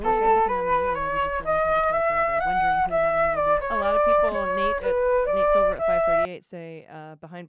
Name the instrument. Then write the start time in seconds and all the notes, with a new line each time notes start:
flute
0.03 A4
0.48 B4
0.94 C#5
1.44 D#5
1.92 E5
2.40 F#5
2.89 E5
3.35 D5
3.60 C#5
3.82 D5
4.32 C#5
4.82 B4
5.25 D5
5.78 E5